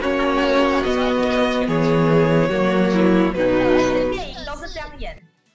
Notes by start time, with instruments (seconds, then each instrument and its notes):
0.00 cello A#3, viola C#4, violin F#4 C#5
0.83 cello B3, viola B3, violin D#5
1.66 cello E3, violin G#4 C#5
2.49 cello F#3, viola A#3, violin F#4
2.93 violin E4
3.34 cello B2, viola F#3, violin D#4 B4